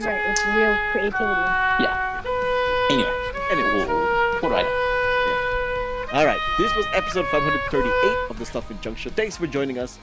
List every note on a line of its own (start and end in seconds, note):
0.00 1.10 G#4
1.12 2.22 F#4
2.24 3.33 B4
3.33 3.87 C#5
3.87 4.42 A#4
4.42 6.07 B4
6.07 7.15 D#5
7.15 7.70 C#5
7.73 8.28 B4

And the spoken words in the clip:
So, Right, it's real creativity. yeah. Anyway, Anyway, whoa, what do I know? all right. This was episode 538 of the Stuff in Junk Show. Thanks for joining us.